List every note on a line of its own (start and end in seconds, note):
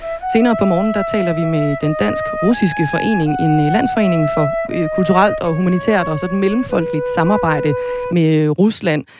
0.00 0.18 E5
0.20 0.38 F#5
0.38 1.81 E5
1.81 2.51 D#5
2.51 3.23 G#5
3.25 3.95 F#5
3.95 4.67 E5
4.68 5.40 D#5
5.43 6.69 C#5
6.69 8.13 B4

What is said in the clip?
Senere på morgen, der taler vi med den dansk-russiske forening, en øh, landsforening for kulturelt og humanitært og sådan mellemfolkeligt samarbejde med Rusland,